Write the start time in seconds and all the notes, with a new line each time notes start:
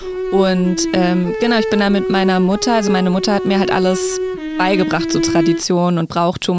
0.01 F#4
0.63 E4
1.24 A4
1.85 F#4
2.52 G#4
3.12 F#4
4.37 D#4
4.96 E4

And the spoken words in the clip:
Und ähm, genau, ich bin da mit meiner Mutter, also meine Mutter hat mir halt alles beigebracht, so Tradition und Brauchtum.